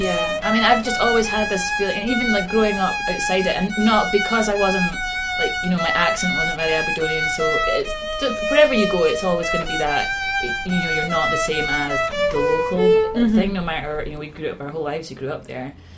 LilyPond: \new Staff \with { instrumentName = "violin" } { \time 4/4 \tempo 4 = 146 dis''4 e''4 fis''4 gis''4~ | gis''4 fis''4 gis''2~ | gis''4 fis''2 gis''4 | fis''2 e''4 fis''4 |
gis''4 fis''4 e''4 dis''4~ | dis''2. e''8 fis''8 | g''2 fis''4 e''4 | fis''4 e''8 d''8 b'4 a'4 | }